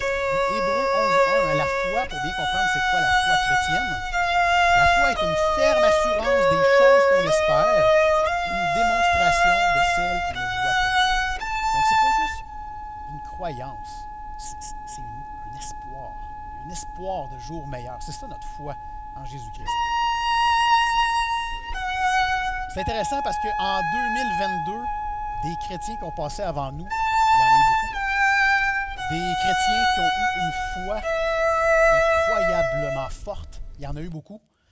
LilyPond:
\new Staff \with { instrumentName = "violin" } { \time 4/4 \tempo 4 = 58 cis''2 fis''2 | f''4 dis''4 cis''4 dis''4 | f''2 fis''4 a''4 | gis''1~ |
gis''2. ais''4~ | ais''4 fis''4 gis''2~ | gis''2 a''4 g''4 | fis''2 e''2 | }